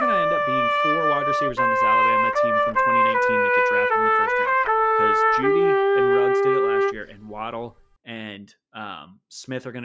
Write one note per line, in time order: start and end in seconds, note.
0.00 1.54 D5
1.57 2.34 C5
2.34 2.72 D5
2.75 3.13 C5
3.13 3.90 B4
3.90 4.26 A4
4.26 4.45 B4
4.45 4.65 C5
4.67 5.42 A4
5.42 6.96 G4